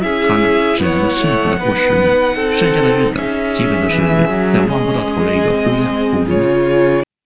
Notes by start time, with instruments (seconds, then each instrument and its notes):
0.00 cello C#4, viola E4, violin G#4 E5
0.77 cello B3, violin C#5 F#5
1.19 cello A3
1.57 cello B3, viola D#4, violin B4
2.35 cello C4, violin A4
3.14 cello C#4, violin G#4 E5
3.90 cello E3, viola C#4
4.29 cello F#3
4.68 cello G#3, violin D#5
5.48 viola C4
6.25 cello C#3, viola F4, violin C#5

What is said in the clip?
他呢只能够幸福的过十年，剩下的日子基本都是在望不到头的一个灰暗和无奈。